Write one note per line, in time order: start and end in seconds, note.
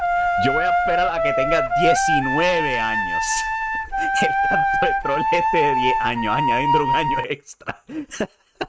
0.00 1.11 F5
1.13 1.68 E5
1.69 1.94 F5
1.94 2.20 G5
2.20 3.87 A5
3.91 5.02 G5
5.03 6.14 A5
6.14 7.24 A#5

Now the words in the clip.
Yo voy a esperar a que tenga 19 años. El canto de troll este de 10 años, añadiendo un año extra.